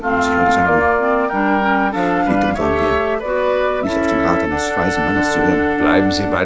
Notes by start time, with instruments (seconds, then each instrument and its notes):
0.00 bassoon A3, clarinet C4, oboe F4, flute F5
0.65 clarinet A#3, bassoon A#3, flute D5
0.98 clarinet C4
1.28 bassoon G3, clarinet D4, oboe A#4, flute G5
1.60 clarinet C#4
1.91 bassoon F3, clarinet D4, oboe A4, flute F5
2.25 bassoon G3, oboe B4
2.54 bassoon A3, clarinet G4, oboe C#5, flute E5
3.19 bassoon B3, clarinet F#4, oboe B4, flute D5
3.82 bassoon C#4, clarinet E4, oboe A4, flute E5
4.48 bassoon D4, clarinet D4, flute F#5
5.13 bassoon D3
5.76 bassoon D4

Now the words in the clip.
muss ich heute sagen, wie dumm waren wir, nicht auf den Rat eines weisen Mannes zu hören. Bleiben Sie bei